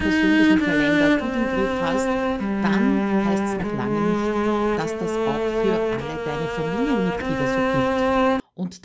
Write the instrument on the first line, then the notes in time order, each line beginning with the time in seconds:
cello
0.00 D#4
0.59 D4
1.19 C4
2.39 G3
3.62 G#3
4.79 A3
5.99 A#3
7.20 C4